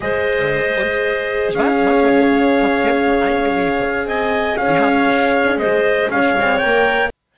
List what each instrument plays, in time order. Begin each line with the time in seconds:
0.00 double bass G#3, viola G#4, clarinet C5, trumpet D#5
1.53 double bass C#4, clarinet C#5, trumpet F5
4.04 double bass C4, clarinet D#5, trumpet G#5
4.56 double bass C#4, clarinet C#5, trumpet F5
5.56 double bass G#3, clarinet C5, trumpet D#5
6.09 double bass C#4, clarinet C#5, trumpet F5
6.39 double bass C4
6.58 viola A#4, trumpet G5
6.64 double bass A#3